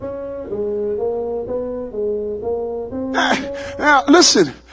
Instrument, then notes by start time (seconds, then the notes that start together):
tuba
0.00 C#4
0.49 G#3
0.98 A#3
1.47 B3
1.91 G#3
2.42 A#3
2.91 C4
3.39 C#4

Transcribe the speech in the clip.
Now, listen,